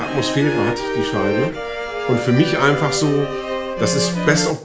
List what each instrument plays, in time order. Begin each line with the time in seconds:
0.00 cello C4, viola D#4, violin D#5 G#5
0.39 cello D4, viola F4, violin A#4
0.76 cello D#4, viola G4, violin G5
1.14 viola A4, violin C5
1.51 cello A#3, viola A#4, violin D5 F5
1.86 viola G#4
2.25 cello B3, viola G4, violin G5
2.65 violin F5
3.01 cello C4, violin D#5
3.40 violin C5
3.76 cello F3, viola G#4, violin D5
4.13 viola D4, violin B4 D#5
4.33 violin A4 F5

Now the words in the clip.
Atmosphäre hat, die Scheibe. Und für mich einfach so, das ist Best of